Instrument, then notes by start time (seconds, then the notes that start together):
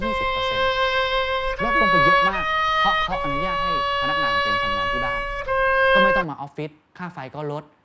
oboe
0.01 C5
1.57 C#5
2.32 D#5
3.11 C#5
5.46 C5